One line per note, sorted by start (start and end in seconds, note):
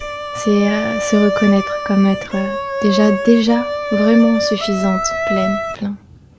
0.00 2.28 D5
2.30 3.46 C#5
3.46 4.60 D5
4.60 5.75 E5